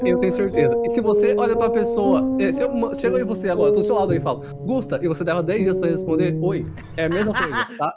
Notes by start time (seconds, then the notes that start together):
0.00 B3
0.53 A#3
1.02 G#3
1.53 A#3
2.04 C4
2.53 C#4
3.03 F#3
3.54 G#3
4.08 C#3
5.56 F#3
6.07 D#3